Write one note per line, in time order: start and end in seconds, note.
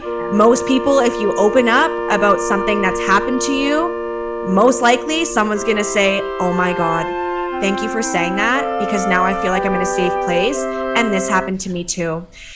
0.00 5.52 A#3
0.00 5.50 F4
0.00 5.50 D5
0.00 6.49 A#5
5.51 6.52 E4
5.51 7.01 G4
5.51 8.52 C5
6.49 7.50 F4
6.49 7.49 A5
7.02 7.98 F4
7.50 9.50 C4
7.50 8.51 G5
7.98 8.48 E4
8.51 9.51 A4
8.51 10.48 D5
8.51 9.50 F5
9.50 10.51 B3
9.50 11.53 G4
9.50 10.50 G5
10.48 11.52 C4
10.48 11.48 C5
10.48 11.52 E5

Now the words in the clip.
Most people, if you open up about something that's happened to you, most likely someone's going to say, Oh my God, thank you for saying that because now I feel like I'm in a safe place. And this happened to me too.